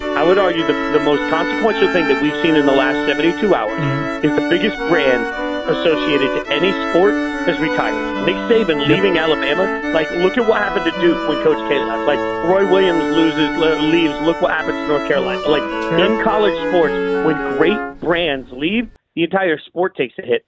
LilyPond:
<<
  \new Staff \with { instrumentName = "violin" } { \time 4/4 \tempo 4 = 107 d''4 e''4 fis''4 g''4 | fis''2~ fis''8 e''4 fis''8~ | fis''4. d''2 e''8~ | e''8 fis''2 e''4.~ |
e''4. fis''4 e''4 d''8~ | d''8 cis''2 fis''4.~ | fis''2 e''4 d''4 | cis''4 b'4 a'4 gis'4 | }
  \new Staff \with { instrumentName = "oboe" } { \time 4/4 a'1~ | a'1~ | a'8 fis'2 b'4 a'8~ | a'4. b'2 a'8~ |
a'2~ a'8 b'4.~ | b'8 a'2.~ a'8~ | a'2.~ a'8 b'8~ | b'8 a'4 gis'4 fis'4 f'8 | }
  \new Staff \with { instrumentName = "clarinet" } { \time 4/4 fis'4 e'4 d'4 cis'4 | d'2~ d'8 e'4 d'8~ | d'8 cis'4 d'8 e'8 fis'4 e'8~ | e'8 d'2. cis'8 |
d'8 e'8 cis'8 d'4 b4 e'8~ | e'2~ e'8 d'4.~ | d'2 e'4 fis'8 e'8~ | e'4. d'8 cis'2 | }
  \new Staff \with { instrumentName = "bassoon" } { \time 4/4 d'4 cis'4 b4 a4 | d2~ d8 cis'4 d'8~ | d'8 ais4 b8 c'8 d'4 cis'8~ | cis'8 d'8 cis'8 b8 a8 g4 a8 |
b8 cis'8 a8 d'4 gis8 e8 fis8 | gis8 a4 a,4 d4.~ | d4 d'4 cis'4 fis8 gis8 | a4 e4 fis4 cis4 | }
>>